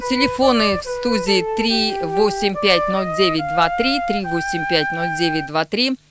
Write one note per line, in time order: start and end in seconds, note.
0.00 0.40 B4
0.41 0.83 D5
0.84 1.26 B4
1.26 1.68 A4
1.69 2.53 G4
2.53 2.94 D5
2.94 3.36 D#5
3.37 4.22 F5
4.23 5.49 G5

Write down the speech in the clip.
телефоны в студии 3850923, 3850923,